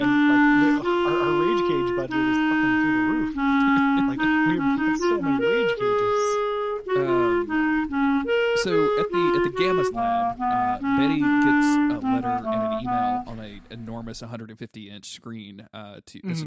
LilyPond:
\new Staff \with { instrumentName = "clarinet" } { \time 4/4 \tempo 4 = 145 d'2 f'2~ | f'4 dis'2. | cis'2 dis'4 cis'8 dis'8 | f'8 cis'8 ais'4 gis'2~ |
gis'8 fis'8 f'4 dis'4 cis'4 | ais'4 gis'4 f'4 fis'4 | ais4 b4 cis'4 d'4~ | d'4 c'8 b8 a4 b4 | }